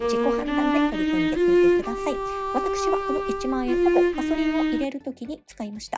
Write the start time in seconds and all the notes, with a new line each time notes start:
0.00 A#3
0.47 D4
0.92 D#4
1.35 F4
1.84 G4
3.67 F4
4.14 D#4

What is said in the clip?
自己判断で取り組んでみてください。私はこの1万円ほぼガソリンを入れるときに使いました。